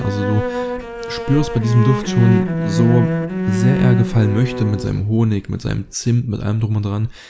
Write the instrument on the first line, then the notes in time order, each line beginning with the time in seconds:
cello
0.00 B3
0.80 A#3
1.61 G#3
2.06 F#3
2.46 E3
3.28 F#3
4.11 B2